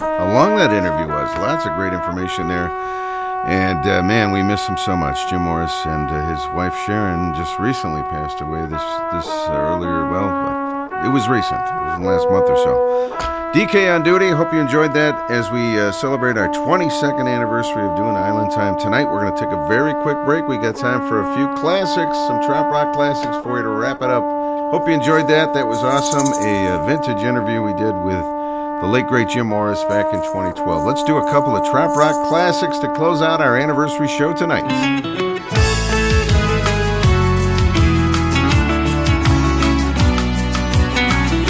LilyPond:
\new Staff \with { instrumentName = "trombone" } { \time 4/4 \tempo 4 = 55 dis'4 e'4 fis'2~ | fis'1 | e'8 dis'8 cis'4 fis'4 b4 | e'2. d'4~ |
d'2. cis'4 | d'4. cis'8 d'2~ | d'2. dis'4 | d'1 | }